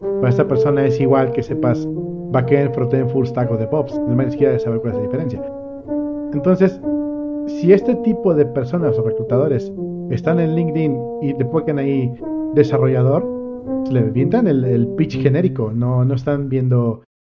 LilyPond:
\new Staff \with { instrumentName = "tuba" } { \time 4/4 \tempo 4 = 123 g4 a4 ais4 dis4 | f4 ais2 cis'4 | d'4 a4 b4 cis'4 | d'4 cis'4 d'2 |
ais2 a4 g4 | f4 ais2.~ | ais4 dis'4 a4 b4 | c'4 f4 g4 c4 | }